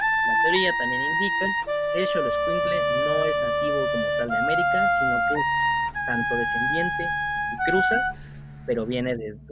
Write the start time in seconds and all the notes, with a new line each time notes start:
0.00 A5
0.54 A#5
1.66 D5
4.28 F5
5.34 A#5
5.94 G#5
7.57 F#5